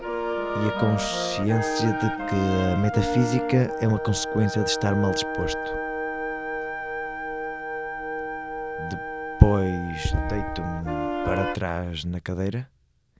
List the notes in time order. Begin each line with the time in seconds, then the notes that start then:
0.00 A#3 F4 A#4 D5
0.36 G#3
0.73 G3 A#3 D#5
1.09 F3
1.45 D#3 D#4 G#4 G5
1.81 A#4
2.17 G#3 C5 F5
2.90 A#3 D4 A#4
3.64 D#3 D#4 G5
10.10 D#4
10.84 D4 F4 F5
11.23 B4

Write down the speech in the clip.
e a consciência de que a metafísica é uma consequência de estar mal disposto. Depois deito-me para trás na cadeira